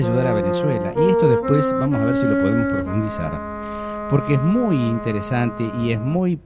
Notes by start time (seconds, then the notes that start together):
0.00 F3
0.94 A#3
1.41 C4
1.89 C#4
2.85 G#3